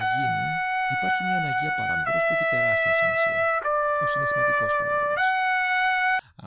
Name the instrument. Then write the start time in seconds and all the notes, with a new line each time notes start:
trumpet
0.00 F#5
2.05 E5
3.63 D5
5.16 F#5